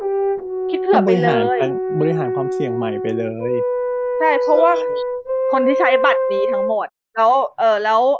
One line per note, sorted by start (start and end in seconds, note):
0.00 0.38 G4
0.38 3.38 F#4
3.39 5.25 B4
5.25 6.75 C5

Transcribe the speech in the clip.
คิดเผื่อก็บไปริเลหารยการบริหารความเสี่ยงใหม่ไปเลยใช่ เพราะว่าคนที่ใช้บัตรนี้ทั้งหมด แล้ว เออแล้ว